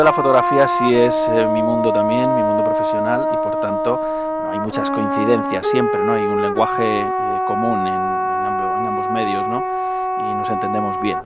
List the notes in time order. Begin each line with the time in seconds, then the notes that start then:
0.00 F4
0.93 D#4
4.68 C#4
5.62 G#4
6.55 F#4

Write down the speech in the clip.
de la fotografía sí es eh, mi mundo también, mi mundo profesional y por tanto, bueno, hay muchas coincidencias siempre, ¿no? Hay un lenguaje eh, común en, en, ambos, en ambos medios, ¿no? Y nos entendemos bien